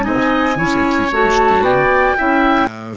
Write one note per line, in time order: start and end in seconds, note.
0.00 0.59 C4
0.00 0.53 D#4
0.00 0.57 D#5
0.00 1.10 G#5
0.55 1.11 C#4
0.55 1.08 E4
0.55 1.63 C#5
1.11 1.60 A3
1.11 2.17 F#4
1.11 1.63 A5
1.60 2.13 B3
1.60 2.16 D5
1.60 2.67 G5
2.17 2.67 C#4
2.17 2.67 E4
2.17 2.67 E5